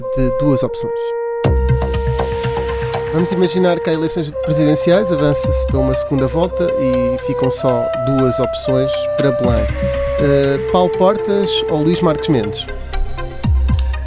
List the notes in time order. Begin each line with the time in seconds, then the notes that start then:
0.00 C5
0.67 A#4
4.32 C5
5.74 D5
6.13 C5
6.30 B4
6.49 C5
7.21 B4
7.57 E5
8.64 D5
9.72 C#5
10.47 A4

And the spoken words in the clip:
de duas opções. Vamos imaginar que há eleições presidenciais, avança-se para uma segunda volta e ficam só duas opções para Belém. Uh, Paulo Portas ou Luís Marques Mendes?